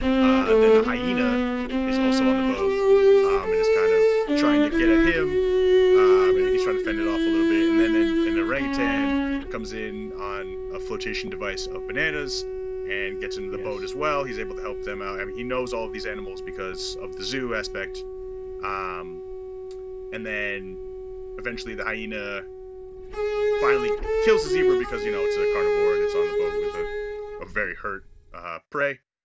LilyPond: \new Staff \with { instrumentName = "viola" } { \time 4/4 \tempo 4 = 70 c'8 a8 b4 c'4 g'4 | a'4 d'8 e'8 fis'2 | e'2 cis'4 fis'4~ | fis'1~ |
fis'1~ | fis'1~ | fis'2. gis'4 | a'8 fis'8 gis'2. | }